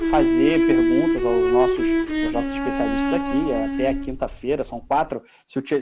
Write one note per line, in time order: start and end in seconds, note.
0.00 1.17 E4
1.17 1.76 F#4
1.78 2.07 E4
2.07 2.33 D#4
2.33 4.09 C#4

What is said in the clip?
fazer perguntas aos nossos os nossos especialistas aqui, até a quinta-feira, são quatro, se eu,